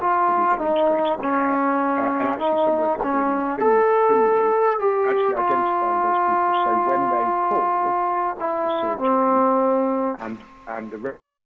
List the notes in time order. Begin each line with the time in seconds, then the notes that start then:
0.00 F4
0.58 D#4
1.21 C#4
2.38 D#4
3.02 C#4
3.59 A4
4.79 G4
5.36 F4
8.39 E4
8.98 C4